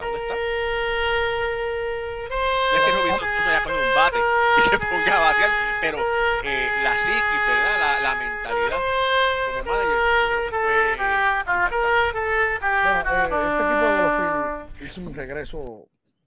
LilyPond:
\new Staff \with { instrumentName = "oboe" } { \time 4/4 \tempo 4 = 131 ais'1~ | ais'4 c''2 gis'4 | c''4 ais'4. gis'4.~ | gis'4 ais'4 gis'2~ |
gis'2~ gis'8 ais'8 c''4~ | c''4 ais'2 a'4 | g'4 f'8 ais'4 a'4 g'8~ | g'8 fis'8 d'2. | }